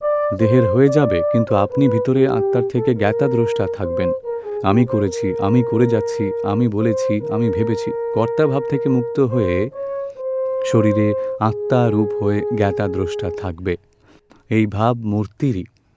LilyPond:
\new Staff \with { instrumentName = "horn" } { \time 4/4 \tempo 4 = 142 d''4 c''4 d''4. c''8 | b'4 g'4. a'8 ais'4~ | ais'4 c''4 ais'8 gis'8 g'8 c''8 | ais'1 |
c''4 ais'2.~ | ais'2 c''4 cis''4 | c''2. gis'4~ | gis'1 | }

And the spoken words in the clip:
দেহের হয়ে যাবে, কিন্তু আপনি ভিতরে আত্মার থেকে জ্ঞাতাদ্রষ্টা থাকবেন। আমি করেছি, আমি করে যাচ্ছি, আমি বলেছি, আমি ভেবেছি। কর্তাভাব থেকে মুক্ত হয়ে শরীরে আত্মা রূপ হয়ে জ্ঞাতাদ্রষ্টা থাকবে। এই ভাব মূর্তিরই।